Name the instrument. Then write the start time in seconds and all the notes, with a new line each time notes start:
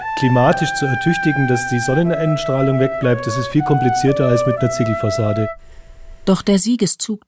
flute
0.00 A5
0.50 G5
2.03 E5
3.02 C#5
3.57 F#5
4.07 D5
4.57 E5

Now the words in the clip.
klimatisch zu ertüchtigen, dass die Sonneneinstrahlung wegbleibt, das ist viel komplizierter als mit einer Ziegelfassade. Doch der Siegeszug